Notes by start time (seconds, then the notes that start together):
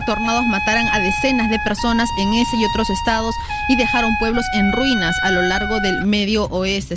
0.00 G#5
1.77 A#5
3.49 G#5
4.33 F#5